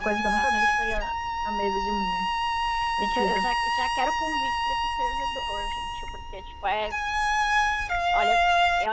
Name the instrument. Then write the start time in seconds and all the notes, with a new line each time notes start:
violin
0.00 G#5
1.01 A#5
6.90 G#5
7.89 F5